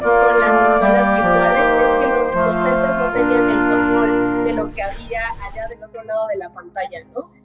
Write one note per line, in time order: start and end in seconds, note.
0.00 2.33 A#3
0.00 0.42 A#3
0.00 0.80 F4
0.00 1.54 D5
0.43 0.80 A3
0.80 1.19 G3
0.80 2.35 G4
1.21 1.56 F3
1.54 2.33 D#3
1.54 3.10 C5
2.33 3.11 F3
2.33 3.11 A3
2.33 4.72 F4
3.12 4.68 A#2
3.12 4.71 D4
3.12 4.67 A#4